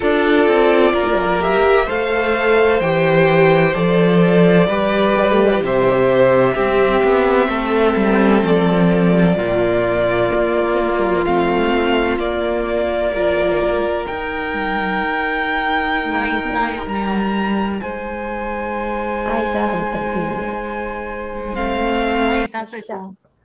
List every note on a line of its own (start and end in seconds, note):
0.00 0.47 D4
0.00 1.40 F4
0.00 0.92 A4
0.00 1.42 D5
0.47 0.93 C4
0.93 1.87 A#3
0.93 1.85 A#4
1.40 1.87 G4
1.40 1.88 E5
1.85 2.80 A3
1.85 2.81 A4
1.85 4.66 C5
1.85 2.80 F5
2.80 3.74 E3
2.80 3.74 G4
2.80 3.74 G5
3.74 4.67 F3
3.74 4.68 A4
3.74 5.61 D5
4.67 5.61 G3
4.67 6.55 G4
4.67 5.62 B4
5.62 6.55 C3
5.62 6.54 C5
5.62 8.46 E5
6.54 9.37 C4
6.54 7.03 C4
6.54 7.47 G4
7.03 7.47 B3
7.47 7.94 A3
7.47 9.36 A4
7.96 8.42 G3
8.42 9.36 F3
8.42 11.24 D5
9.36 10.30 A#2
9.36 11.25 A#3
9.36 13.11 F4
10.34 11.26 A#3
11.24 12.18 A3
11.24 12.19 C4
11.24 12.18 F5
12.18 14.06 A#3
12.18 13.13 A#3
12.18 14.06 D5
13.13 14.07 F4
13.13 17.81 A#4
14.06 21.54 D#4
14.06 16.87 D#4
14.06 16.87 G5
16.87 17.80 G3
16.87 17.80 A#5
17.80 21.56 G#3
17.80 22.46 C5
17.80 21.55 G#5
21.54 22.46 A3
21.54 22.46 C4
21.54 22.46 F5